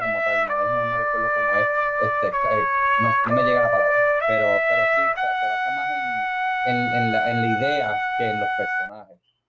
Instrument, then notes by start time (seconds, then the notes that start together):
trumpet
0.00 E5
0.49 D5
2.32 C#5
3.29 D5
4.21 E5
5.16 F#5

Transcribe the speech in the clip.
como tal, no, mismo no me recuerdo cómo es, este, eh, no, no, me llega la palabra, pero, pero sí, o sea, se basa más en, en, en, la, en, la, idea que en los personajes.